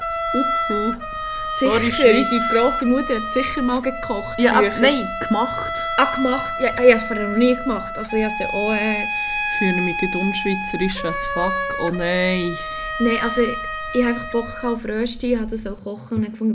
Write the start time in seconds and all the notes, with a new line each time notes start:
0.00 E5
0.99 D#5
1.90 E5
2.83 D#5
3.82 E5
8.08 G#5
10.95 C#5
11.92 D#5